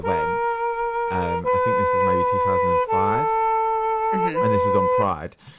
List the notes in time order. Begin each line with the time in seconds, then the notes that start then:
0.02 A#4
1.43 B4
2.86 A4
4.33 B4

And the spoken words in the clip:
went. Um, I think this is maybe 2005, and this was on Pride,